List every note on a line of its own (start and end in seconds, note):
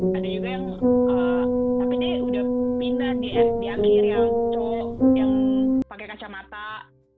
0.00 0.81 F#3
0.81 3.31 B3
3.34 3.76 A#3
3.77 4.14 G#3
4.14 4.97 A#3
5.00 5.82 C4